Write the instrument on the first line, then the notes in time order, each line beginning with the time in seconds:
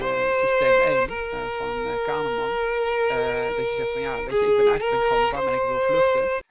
violin
0.00 C5
1.08 A#4
4.30 G#4
4.80 A#4
5.35 C5